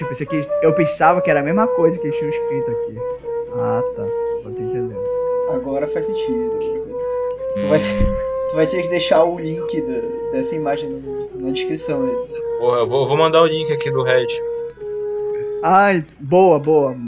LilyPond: \new Staff \with { instrumentName = "horn" } { \time 4/4 \tempo 4 = 122 b'8 cis''8 d''4 cis''4 b'4 | ais'2 b'8 ais'8 b'4 | ais'4 fis'4 b'4. a'8~ | a'2 b'4 c''4~ |
c''2. ais'4~ | ais'2~ ais'8 gis'8 fis'4 | b'4 ais'4 fis'8 gis'8 ais'4~ | ais'2 gis'2 | }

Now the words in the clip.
Eu, pensei que, eu pensava que era a mesma coisa que eles tinham escrito aqui. Ah, tá. Agora tô entendendo. Agora faz sentido. Agora faz... Tu, Hum, vai, tu vai ter que deixar o link da- dessa imagem no- na descrição aí. Porra, eu vou, vou mandar o link aqui do Red. Ai, boa, boa.